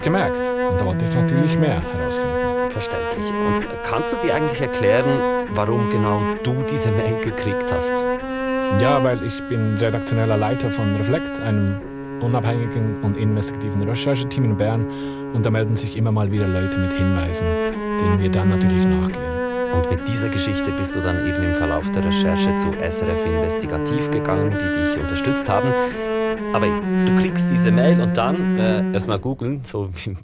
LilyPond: \new Staff \with { instrumentName = "cello" } { \time 4/4 \tempo 4 = 66 b4 e4 b4 ais8 gis8 | ais4 b4 gis4 a4 | b4 c'4 cis'2~ | cis'4 cis2.~ |
cis2 cis'4 a8 gis8 | fis4 b4 cis'4 d'4 | g4 a4 d4 d'8 cis'8 | b8 a8 gis8 fis8 f4 fis4 | }